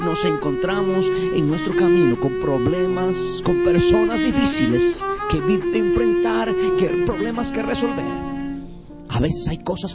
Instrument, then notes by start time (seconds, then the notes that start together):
viola
0.00 G#4
0.41 F#4
1.52 D#4
1.71 F4
2.14 F#4
3.46 F4
4.11 D#4
4.31 C#4
4.51 D#4
4.72 F4
4.99 G4
5.18 G#4
5.38 F#4
5.62 F4
6.44 F#4
6.88 F4
7.10 D#4
7.35 C#4